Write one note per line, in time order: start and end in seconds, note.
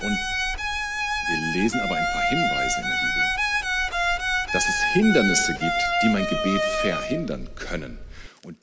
0.00 0.56 F#5
0.58 1.69 G#5
1.71 2.82 F5
2.82 3.37 F#5
3.37 3.62 G#5
3.62 3.90 F#5
3.92 4.19 F5
4.19 4.46 F#5
4.47 5.01 G#5
5.01 5.57 F#5
5.60 6.15 F5
6.15 7.27 D#5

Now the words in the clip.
Und wir lesen aber ein paar Hinweise in der Bibel, dass es Hindernisse gibt, die mein Gebet verhindern können. Und